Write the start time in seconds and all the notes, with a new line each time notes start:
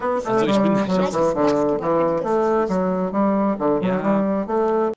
0.00 B3
0.25 A3
0.45 G3
0.87 F#3
1.12 E3
1.34 D3
1.80 E3
2.23 A3
2.68 F#3
3.11 G3
3.58 D3
3.80 F#3
4.02 G3
4.47 A3